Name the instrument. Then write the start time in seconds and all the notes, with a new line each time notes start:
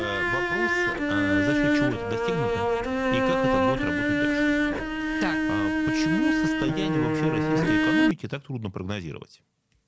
cello
0.00 F4
0.97 D4
1.91 A#3
2.84 C4
3.77 D4
4.78 D#4
6.68 D#3
7.65 D#4